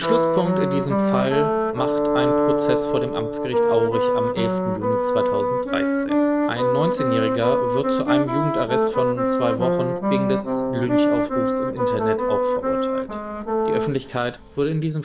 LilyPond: \new Staff \with { instrumentName = "bassoon" } { \time 4/4 \tempo 4 = 138 e4 fis4 g4 a4 | d1 | ais4 b4 fis4 b4~ | b4 cis'4 d'4 b4 |
c'4 b4 c'8 d'8 e'4 | a8 b8 c'4 f4 g4 | c4 d'4 c'4 b8 a8 | b4 c'4 gis4 a4 | }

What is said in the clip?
Schlusspunkt in diesem Fall macht ein Prozess vor dem Amtsgericht Aurich am 11. Juni 2013. Ein 19-Jähriger wird zu einem Jugendarrest von zwei Wochen wegen des Lynchaufrufs im Internet auch verurteilt. Die Öffentlichkeit wurde in diesem